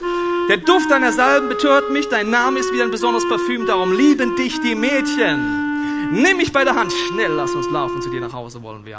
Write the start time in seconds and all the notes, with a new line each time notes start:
0.00 F4
0.61 D#4
1.19 G#4
2.38 F#4
2.97 F4
3.56 F#4
4.16 F4
4.47 D#4
4.74 D4
6.56 F4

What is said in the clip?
Der Duft deiner Salben betört mich, dein Name ist wie ein besonderes Parfüm, darum lieben dich die Mädchen. Nimm mich bei der Hand, schnell lass uns laufen, zu dir nach Hause wollen wir